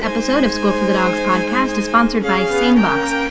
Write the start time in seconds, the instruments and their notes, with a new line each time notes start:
0.00 cello G#3, viola D#4, violin C5 G#5
2.19 viola C#4, cello C#4, violin G#4 F5
2.49 cello B3
2.76 cello A#3, violin A#4 G5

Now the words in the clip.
episode of School for the Dogs podcast is sponsored by SaneBox,